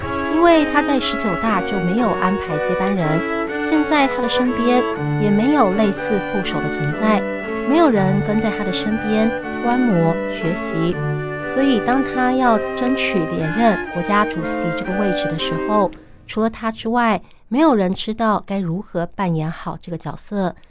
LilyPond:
<<
  \new Staff \with { instrumentName = "trumpet" } { \time 4/4 \tempo 4 = 121 cis''4 dis''4 e''4 fis''4 | cis''4 d''4 e''4 fis''4 | e''8 d''8 cis''4 fis''2 | g''4 fis''4 e''2 |
fis''2 g''4 fis''4 | e''2 d''2~ | d''4 dis''2 gis''4 | g''4 f''4 g''4 c''4 | }
  \new Staff \with { instrumentName = "horn" } { \time 4/4 gis'2. fis'4 | ais'4 b'4 a'2 | b'4 a'2. | b'4 fis'4 b'4 a'4~ |
a'2 b'4 fis'4 | b'4 a'8 g'8 fis'4 g'4~ | g'2. f'4 | ais'4 c''4 d''4 g'4 | }
  \new Staff \with { instrumentName = "cello" } { \time 4/4 e'4 dis'4 cis'2 | fis'2 e'4 d'8 cis'8 | b4 e'4 d'2~ | d'2. cis'4 |
d'1~ | d'4 cis'4 d'2~ | d'4 c'2 f'4 | dis'2 d'4 dis'4 | }
  \new Staff \with { instrumentName = "double bass" } { \time 4/4 cis'4 c'4 cis'4 ais4 | fis4 b4 cis'4 d'4 | gis4 a4 d4 d'8 cis'8 | b4 a4 g4 a4 |
d4 d'8 cis'8 b4 a4 | g4 a4 d4 b4~ | b4 c'2 d'4 | dis'4 a4 b4 c'4 | }
>>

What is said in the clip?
因为他在十九大就没有安排接班人，现在他的身边也没有类似副手的存在，没有人跟在他的身边观摩学习。所以，当他要争取连任国家主席这个位置的时候，除了他之外，没有人知道该如何扮演好这个角色。